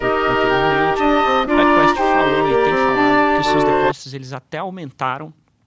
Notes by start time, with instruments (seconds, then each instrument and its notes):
0.00 bassoon D#4, clarinet G4, oboe A#4, flute D#5
0.49 flute G5
0.95 bassoon D4, oboe D#5, flute A5
1.25 bassoon C4
1.46 bassoon D4, clarinet F4, oboe D5, flute A#5
1.95 bassoon D#4, clarinet G4, oboe C5, flute G5
2.22 flute A#5
2.44 bassoon A#3, oboe D5
2.70 bassoon C4
2.94 bassoon D4, flute A5
3.43 bassoon D3, clarinet F#4
3.69 oboe C5